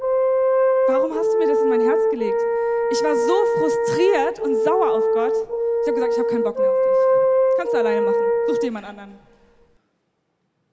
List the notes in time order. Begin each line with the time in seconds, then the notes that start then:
0.00 C5
1.12 A4
2.17 A#4
4.38 A4
5.49 A#4
6.55 C5
7.64 A#4